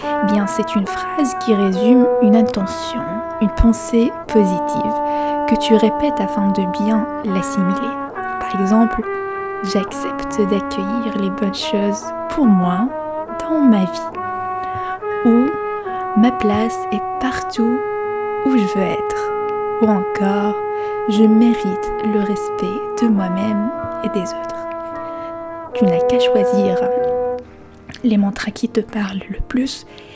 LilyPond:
\new Staff \with { instrumentName = "trombone" } { \time 4/4 \tempo 4 = 70 d'8 e'8 fis'4 b4 e'4~ | e'4 d'2.~ | d'8 cis'4 fis'4 g'4 cis'8~ | cis'4. dis'8 e'8 fis'8 dis'8 e'8~ |
e'8 fis'4 gis'4 fis'4.~ | fis'8 gis'2.~ gis'8~ | gis'2. e'4~ | e'2 b2 | }